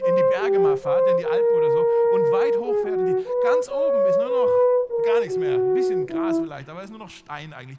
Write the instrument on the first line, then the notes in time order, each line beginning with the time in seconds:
horn
0.00 C5
0.38 G4
0.83 C5
1.22 A#4
2.64 G#4
2.84 F#4
3.25 B4
3.68 C#5
4.26 B4
4.89 A#4
5.26 F#4
6.09 E4